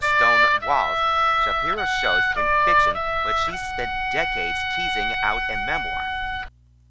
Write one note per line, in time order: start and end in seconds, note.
0.01 0.60 D5
0.61 1.76 E5
1.76 2.35 F#5
2.35 2.94 D5
2.94 3.51 E5
3.51 6.45 F#5